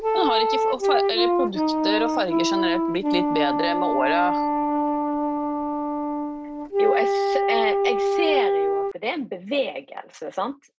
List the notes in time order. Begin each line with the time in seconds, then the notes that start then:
0.00 A4
0.77 G4
1.11 F4
1.51 D#4
2.25 E4
2.97 D4
6.69 G4